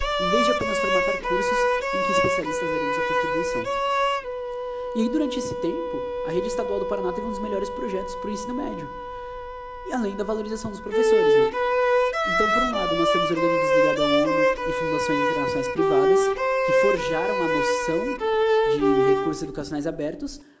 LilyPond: \new Staff \with { instrumentName = "violin" } { \time 4/4 \tempo 4 = 99 d''4 cis''4 b'4 cis''4 | b'2 cis''4 b'4~ | b'1~ | b'1~ |
b'2 a'4 b'4 | e''4 d''4 c''4 d''8 c''8 | b'2 g'4 c''4 | b'2 a'4 g'4 | }